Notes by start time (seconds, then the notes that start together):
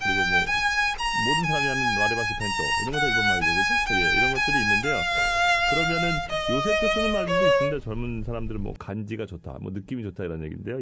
0.00 G5
0.46 G#5
0.98 A#5
1.43 G#5
2.40 A#5
2.93 F#5
3.41 G#5
3.86 G5
4.35 G#5
4.83 F5
6.29 D#5
7.27 C#5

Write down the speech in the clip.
그리고 뭐, 모든 사람이 하는 割り箸 弁当 이런 거 다 일본 말이죠, 그죠? 예, 이런 것들이 있는데요. 그러면은 요새 또 쓰는 말들도 있습니다. 젊은 사람들은 뭐 간지가 좋다, 뭐 느낌이 좋다 이런 얘기인데요.